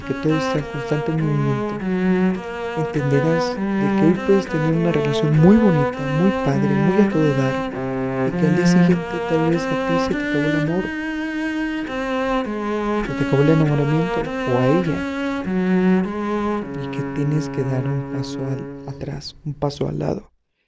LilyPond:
\new Staff \with { instrumentName = "cello" } { \time 4/4 \tempo 4 = 101 cis'8 c'8 ais4 gis4 fis4 | ais4 b4 g4 c'8 b8 | a4 b4 c'4 g4 | c'4 c4 f4 ais4 |
c'4 d'4 dis'2 | c'4 gis4 cis'4 ais4 | c'4 cis'4 fis4 gis4 | cis1 | }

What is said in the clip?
y que todo está en constante movimiento, entenderás de que hoy puedes tener una relación muy bonita, muy padre, muy a todo dar, y que al día siguiente tal vez a ti se te acabó el amor, se te acabó el enamoramiento, o a ella, y que tienes que dar un paso al, atrás, un paso al lado,